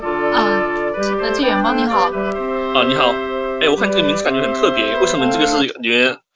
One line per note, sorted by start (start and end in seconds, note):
0.00 0.96 D3
0.00 0.95 F4
0.00 0.92 A4
0.00 1.41 D5
0.92 1.19 G3
0.92 1.42 G4
0.92 1.16 B4
1.18 1.40 A3
1.18 1.41 C5
1.40 1.63 B3
1.40 1.89 D4
1.40 1.63 D5
1.40 1.85 G5
1.63 1.89 A3
1.63 1.87 C5
1.85 2.13 B3
1.85 5.16 G4
1.85 2.11 D5
1.85 2.09 F5
2.11 2.36 G3
2.11 2.33 B4
2.11 3.76 E5
2.33 3.76 C4
2.33 3.74 C5
3.76 4.23 G3
3.76 4.23 B4
3.76 4.24 D5
4.23 4.93 C4
4.23 5.62 C5
4.23 5.16 E5
4.93 5.16 B3
5.16 5.62 A3
5.16 5.39 C4
5.16 5.62 F5
5.39 5.62 D4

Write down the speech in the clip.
嗯，呃，致远方你好，啊，你好。哎，我看这个名字感觉很特别，为什么这个是感觉